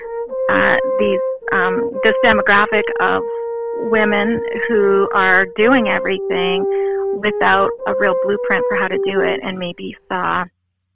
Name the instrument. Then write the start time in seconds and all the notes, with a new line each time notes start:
horn
0.00 A#4
0.29 C5
1.42 A#4
1.93 C5
2.54 A#4
5.60 C5
6.13 G4
7.21 G#4
7.49 A#4
7.79 C5
8.33 B4
8.88 G4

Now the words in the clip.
uh, these um, this demographic of women who are doing everything without a real blueprint for how to do it, and maybe saw